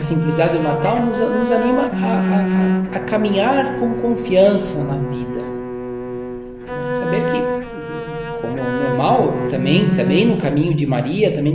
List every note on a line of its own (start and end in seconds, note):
0.00 0.95 A#3
0.98 1.90 B3
1.90 2.86 F#3
2.87 6.67 B2
6.67 7.62 B3
7.62 8.58 A#3
8.58 9.04 B3
9.04 9.52 B2
9.53 10.48 F#3